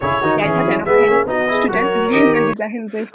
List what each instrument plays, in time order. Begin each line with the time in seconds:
0.00 tuba C#3, trombone E4, horn G#4, trumpet C#5
0.21 tuba D#3, trombone D#4, horn F#4
0.40 tuba E3, trombone C#4, horn E4, trumpet G#4
0.64 tuba F#3
0.84 tuba G#3, trombone B3, horn G#4, trumpet E5
1.06 tuba A#3, trombone C#4
1.24 tuba B3, trombone D#4, horn F#4, trumpet D#5
1.47 trombone E4, horn G#4
1.68 tuba F#3, trombone F#4, horn A#4, trumpet C#5
2.11 tuba D#3, trombone G4, trumpet D#5
2.34 trumpet C#5